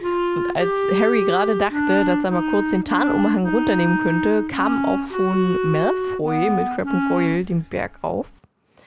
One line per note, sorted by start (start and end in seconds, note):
0.00 0.57 F4
0.57 1.69 G4
1.69 2.26 D4
2.26 2.83 D#4
2.85 3.41 D4
3.41 4.51 D#4
4.51 5.07 C#4
5.09 6.22 F#4
6.22 6.78 B3
6.82 7.39 C#4